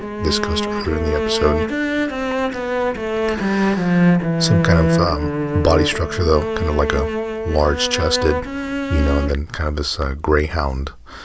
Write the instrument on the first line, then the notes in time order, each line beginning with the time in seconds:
cello
0.00 G#3
0.85 A3
1.69 D4
2.09 C4
2.52 B3
2.95 A3
3.40 G3
3.77 F3
4.22 E3
5.09 D3
5.91 A3
7.59 B3
8.44 C#4